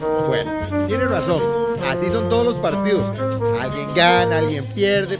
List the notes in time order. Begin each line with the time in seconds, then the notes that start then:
0.00 D#3
0.44 D#4
0.70 D4
0.89 C4
1.37 A#3
1.77 F3
2.69 G3
3.17 C4
3.39 A#3
3.60 G#3
4.06 A#3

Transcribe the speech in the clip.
Bueno, tiene razón. Así son todos los partidos. Alguien gana, alguien pierde.